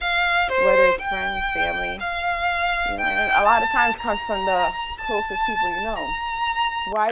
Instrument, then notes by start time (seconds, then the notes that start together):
violin
0.00 F5
0.48 C5
0.98 G5
2.00 F5
2.98 G5
3.45 A5
3.98 A#5
4.97 A5
5.95 A#5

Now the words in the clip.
Whether it's friends, family, you know, and a lot of times comes from the closest people you know. Why?